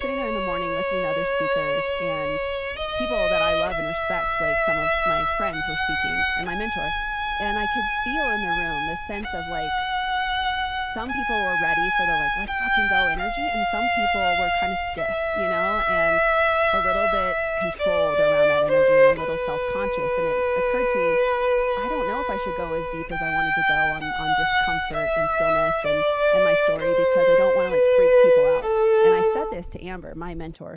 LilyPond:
\new Staff \with { instrumentName = "violin" } { \time 4/4 \tempo 4 = 65 cis''2. dis''4 | e''2 fis''4 gis''4~ | gis''2 fis''2 | gis''4. g''8. f''4.~ f''16~ |
f''16 e''2. d''8.~ | d''16 c''8 b'2.~ b'16~ | b'4 g''4 fis''4 e''4 | d''4 c''4 b'4 a'4 | }